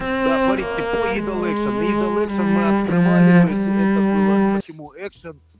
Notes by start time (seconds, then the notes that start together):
0.00 C4
0.58 A#3
1.17 G#3
2.28 G3
2.90 F3
3.48 G3